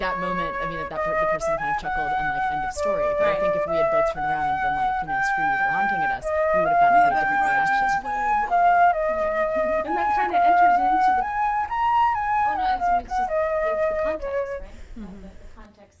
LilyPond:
\new Staff \with { instrumentName = "flute" } { \time 4/4 \tempo 4 = 131 cis''2 dis''4 e''8 gis''8 | fis''2 d''2 | e''4 fis''2 g''4~ | g''4. dis''4 f''4 g''8~ |
g''4. gis''4 f''4 dis''8~ | dis''4. gis''4 f''4 fis''8~ | fis''8 gis''4 ais''4 gis''4 fis''8 | f''8 fis''8 dis''2 cis''4 | }